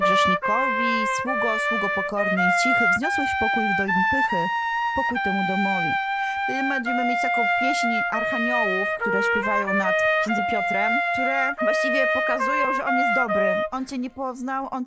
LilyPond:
\new Staff \with { instrumentName = "trumpet" } { \time 4/4 \tempo 4 = 140 d''4 c''2 d''4~ | d''4 dis''8 f''4. g''4~ | g''4 a''4 ais''2 | g''1 |
f''2. dis''4~ | dis''4 ais'4 c''8 d''8 dis''4 | f''2. dis''4~ | dis''4 c''4 f''4 dis''4 | }